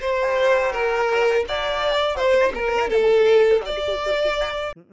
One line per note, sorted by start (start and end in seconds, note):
0.00 0.72 C5
0.72 1.44 A#4
1.48 2.16 D5
2.16 2.52 C5
2.54 2.89 A#4
2.89 3.61 A4
3.65 4.73 D5